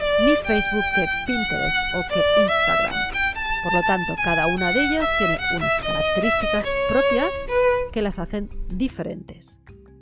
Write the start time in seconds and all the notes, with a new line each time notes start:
0.00 D5
0.44 G5
1.26 F#5
2.10 D5
2.48 E5
2.91 F#5
3.14 G5
3.34 A5
4.17 G#5
4.57 F#5
5.01 E5
5.38 F#5
5.60 E5
5.82 D#5
6.23 E5
6.41 D#5
6.64 C#5
7.48 B4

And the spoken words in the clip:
ni Facebook que Pinterest o que Instagram. Por lo tanto, cada una de ellas tiene unas características propias que las hacen diferentes.